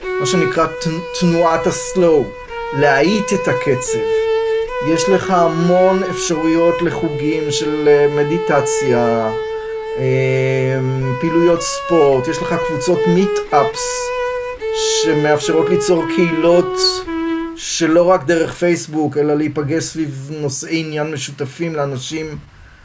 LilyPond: \new Staff \with { instrumentName = "violin" } { \time 4/4 \tempo 4 = 109 fis'4 b'2.~ | b'8 ais'4 b'4. a'4~ | a'8 b'4 fis'2 b'8~ | b'8 a'2.~ a'8~ |
a'1 | b'4 cis''4 b'4. a'8 | gis'8 a'8 b'4. a'4. | gis'4 e'4 fis'4 e'4 | }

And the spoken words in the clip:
מה שנקרא תנועת הסלואו, להאיט את הקצב. יש לך המון אפשרויות לחוגים של אה, מדיטציה, אה, פעילויות ספורט, יש לך קבוצות מיט-אפס שמאפשרות ליצור קהילות שלא רק דרך פייסבוק, אלא להיפגש סביב נושאי עניין משותפים לאנשים.